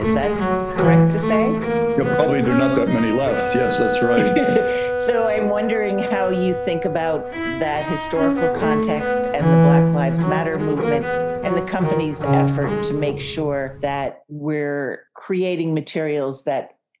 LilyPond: \new Staff \with { instrumentName = "double bass" } { \time 4/4 \tempo 4 = 147 a8 gis8 fis4 e4 a4 | ais4 b4 cis'4 dis'4 | b1~ | b1~ |
b2 e'4 dis'4 | cis'8 b8 a4 b4 e4~ | e4 fis4 gis8 ais8 b4 | fis4 dis4 cis4 gis4 | }